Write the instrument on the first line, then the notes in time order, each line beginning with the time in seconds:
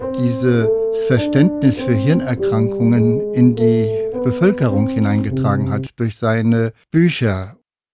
tuba
0.00 C4
0.59 A3
1.16 D4
1.77 C4
2.37 G3
2.93 G#3
3.56 A3
4.13 B3
4.68 C4
5.29 C3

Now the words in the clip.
dieses Verständnis für Hirnerkrankungen in die Bevölkerung hineingetragen hat durch seine Bücher.